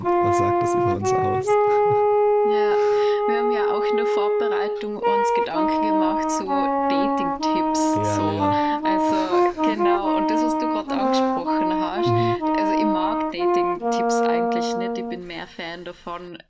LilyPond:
\new Staff \with { instrumentName = "saxophone" } { \time 4/4 \tempo 4 = 126 f'2 fis'4 gis'4~ | gis'1~ | gis'2~ gis'8 ais'4 dis'8~ | dis'4. cis'2 dis'8~ |
dis'4. d'4 dis'4 f'8 | dis'8 f'8 dis'4.~ dis'16 cis'16 c'4 | dis'4 f'4 dis'2 | f'4 ais2. | }